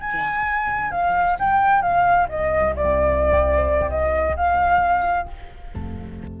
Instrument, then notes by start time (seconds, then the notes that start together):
flute
0.00 G#5
0.91 F5
1.39 G5
1.81 F5
2.28 D#5
2.75 D5
3.90 D#5
4.36 F5